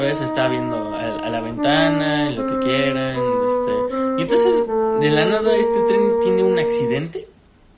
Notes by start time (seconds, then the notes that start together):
0.00 D#4
1.55 D4
2.35 C4
3.13 B3
3.89 C4
4.27 A#3
4.65 A3
5.43 A#3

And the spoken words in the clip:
vez está viendo a, a la ventana, lo que quieran, este, y entonces de la nada este tren tiene un accidente,